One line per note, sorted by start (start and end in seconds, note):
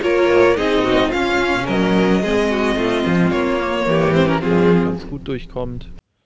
0.00 0.57 A#3
0.00 0.55 F4
0.00 0.56 A#4
0.00 0.57 C#5
0.56 1.12 C4
0.56 1.11 D#4
0.56 0.83 G#4
0.56 1.11 D#5
0.83 1.07 F#4
1.07 2.22 C#4
1.07 1.62 F4
1.07 1.66 F5
1.13 1.68 C#4
1.65 2.23 F#3
1.65 2.20 A#4
1.65 3.31 D#5
2.21 2.76 G#3
2.21 3.59 C4
2.21 2.48 G#4
2.50 2.76 F#4
2.76 3.03 A3
2.76 3.86 F4
3.05 3.31 F3
3.31 3.86 A#3
3.31 4.13 C#5
3.59 4.13 A#3
3.86 4.41 E3
3.86 4.40 G4
4.13 4.26 C4
4.13 4.27 C5
4.26 4.39 C#4
4.26 4.41 A#4
4.39 4.99 F3
4.39 4.94 C4
4.39 4.95 F4
4.39 4.98 G#4